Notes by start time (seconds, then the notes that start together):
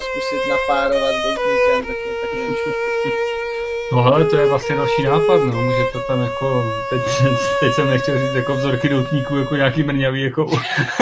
0.00 C5
0.92 D#5
1.36 B4
1.83 A#4
4.14 G#4
4.61 A#4
5.05 G#4
5.53 C5
5.93 C#5